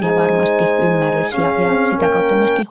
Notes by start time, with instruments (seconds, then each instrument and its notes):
0.00 tuba G#3, trombone D#4, horn C5, trumpet G#5
1.31 trombone C#4, tuba C#4, horn G#4, trumpet F5
1.65 tuba C4
1.97 tuba A#3, horn A#4, trumpet G5